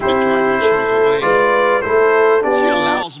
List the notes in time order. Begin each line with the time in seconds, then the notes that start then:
0.00 C4 E4 G4 C5
0.61 A3 A4
1.20 G#3 F4 B4 D5
1.81 A3 E4 A4 C5
2.41 B3 D4 G4 D5
2.71 F4